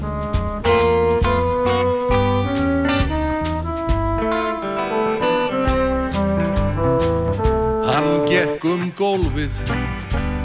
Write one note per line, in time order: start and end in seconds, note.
0.00 0.61 G#3
0.62 1.22 A#3
1.22 2.43 B3
2.43 3.04 C#4
3.08 3.63 D#4
3.63 4.86 E4
4.89 5.18 A3
5.18 5.49 B3
5.49 6.11 C4
6.12 6.73 G3
6.74 7.35 E3
7.36 7.95 A3
7.95 8.56 D3